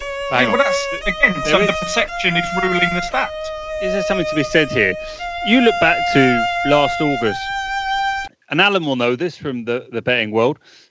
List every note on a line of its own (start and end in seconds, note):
0.00 1.01 C#5
1.01 2.04 D#5
2.07 3.11 F5
3.11 5.18 D#5
5.18 7.24 F5
7.24 8.27 G5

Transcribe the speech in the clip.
But yeah, well, that's again. There so the perception is ruling the stats. is there something to be said here? You look back to last August, and Alan will know this from the, the betting world.